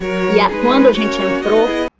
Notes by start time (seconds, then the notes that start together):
0.00 F#3 F#4 A#4 C#5
0.47 G#3 D#4 G#4 B4
0.93 A#3 C#4 F#4 C#5
1.41 B3 D#4 D#5
1.65 E4 G#4